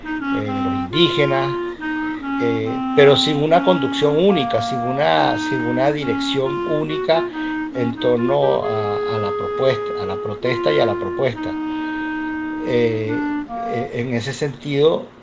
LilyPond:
\new Staff \with { instrumentName = "clarinet" } { \time 4/4 \tempo 4 = 138 dis'8 cis'8 c'4 f'2 | dis'4 cis'4 c'2 | cis'4.~ cis'16 ais2 dis'16~ | dis'4.~ dis'16 cis'4 f'4 fis'16~ |
fis'16 f'8 dis'4 cis'8 dis'8 f'8 g'8 gis'16~ | gis'1 | f'2 dis'2~ | dis'2 d'4 ais4 | }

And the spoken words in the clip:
de los indígenas, eh, pero sin una conducción única, sin una, sin una dirección única en torno a, la propuesta, a la protesta y a la propuesta. Eh, eh, en ese sentido,